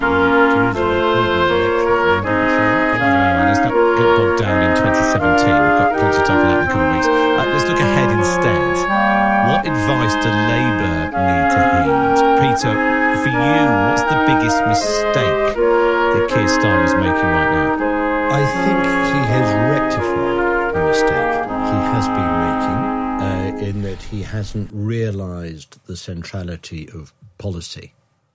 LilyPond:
<<
  \new Staff \with { instrumentName = "flute" } { \time 4/4 \tempo 4 = 81 ais'4 c''4 cis''4 dis''4 | f''4 cis''4 dis''4 f''4 | g''2 gis''2 | g''4 gis''2 f''4 |
g''4 gis''2 g''8 f''8 | dis''4 cis''4 c''4 ais'4 | c''4 cis''4 dis''4 ais'4~ | ais'8 gis'2.~ gis'8 | }
  \new Staff \with { instrumentName = "oboe" } { \time 4/4 f'4 c''4. ais'8 gis'4~ | gis'4 ais'4 gis'8 g'8 f'4 | ais'4 c''2 cis''4~ | cis''4 c''2 gis'4 |
ais'4 gis'4 ais'2 | c''4 ais'4 gis'4 g'4 | gis'2.~ gis'8 f'8 | g'4 dis'2. | }
  \new Staff \with { instrumentName = "clarinet" } { \time 4/4 cis'4 f'2 dis'4 | cis'8 dis'8 f'4 dis'4 ais'8 gis'8 | g'8 f'8 dis'4 f'2 | ais4 dis'2 cis'4~ |
cis'4 dis'4 ais4 dis'4 | gis'8 g'8 f'4 dis'2~ | dis'4 cis'4 dis'4 f'4 | dis'8 ais8 c'2. | }
  \new Staff \with { instrumentName = "bassoon" } { \time 4/4 ais4 a4 ais4 c'4 | cis'4 ais4 c'4 d'4 | dis'8 d'8 c'8 ais8 gis8 g8 f4 | g4 gis2 cis'8 c'8 |
ais4 c'4 d'4 dis'4 | gis4 ais4 c'8 cis'8 dis'4 | gis4 f4 c4 cis4 | dis4 gis,2. | }
>>